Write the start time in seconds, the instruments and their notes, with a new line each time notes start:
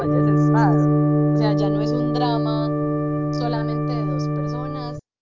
0.00 tuba D3, trombone F#4, horn A4, trumpet D5